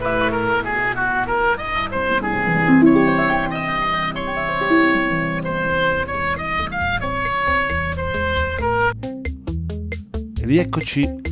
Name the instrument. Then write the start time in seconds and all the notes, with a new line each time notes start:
oboe
0.00 B4
0.31 A#4
0.64 G#4
0.95 F#4
1.26 A#4
1.57 D#5
1.91 C5
2.21 G#4
2.85 C#5
3.50 D#5
4.14 C#5
5.43 C5
6.06 C#5
6.37 D#5
6.71 F5
7.00 C#5
7.96 C5
8.60 A#4